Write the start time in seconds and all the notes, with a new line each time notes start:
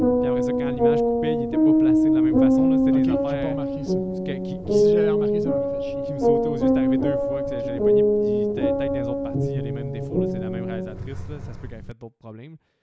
0.00 B3
0.78 A#3
1.52 D#4
2.33 C4
3.09 C#4
3.86 F#3
4.68 G#3
5.45 C#4
6.21 A#3
6.60 C4
7.01 C#4
7.78 G#3
8.60 C#4
9.34 C#3
10.14 F#3